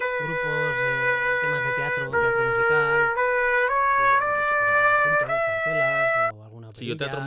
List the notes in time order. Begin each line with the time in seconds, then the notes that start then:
0.00 B4
2.12 A#4
3.16 B4
3.68 C#5
4.20 D5
5.28 E5